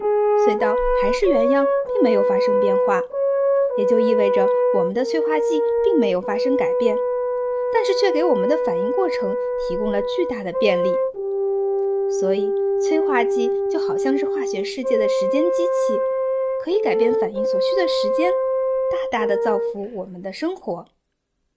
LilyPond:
\new Staff \with { instrumentName = "horn" } { \time 4/4 \tempo 4 = 97 gis'4 b'4 cis''4 b'4~ | b'4 cis''4 b'2 | ais'2 b'2~ | b'1~ |
b'4 c''4 g'2~ | g'1 | c''2. a'4 | c''2. ais'4 | }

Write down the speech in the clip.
隧道还是原样，并没有发生变化，也就意味着我们的催化剂并没有发生改变，但是却给我们的反应过程提供了巨大的便利。所以。催化剂就好像是化学世界的时间机器，可以改变反应所需的时间，大大的造福我们的生活。